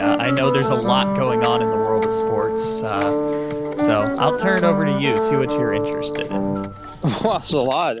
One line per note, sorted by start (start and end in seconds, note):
0.00 0.20 D4
0.20 0.41 C#4
0.41 0.61 B3
0.61 0.82 A3
0.83 1.24 G3
1.24 2.91 A3
2.91 3.75 D3
3.76 3.97 D4
3.98 4.17 C#4
4.17 4.38 B3
4.39 4.60 A3
4.60 5.02 G3
5.02 5.43 A3
5.43 6.27 D3
6.29 6.71 G2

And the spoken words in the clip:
Uh, I know there's a lot going on in the world of sports, uh, so I'll turn it over to you. See what you're interested in. Well, it's a lot.